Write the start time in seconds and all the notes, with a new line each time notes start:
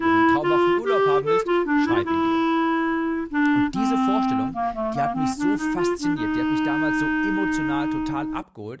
0.00 E4
0.40 F4
0.83 G4
1.23 A4
1.45 F4
1.65 D4
1.85 E4
1.93 F4
2.04 E4
3.30 D4
3.71 C4
4.52 A#3
4.73 A3
4.94 A#3
5.13 C4
5.36 D4
5.56 D#4
5.75 F4
5.99 D4
6.15 D#4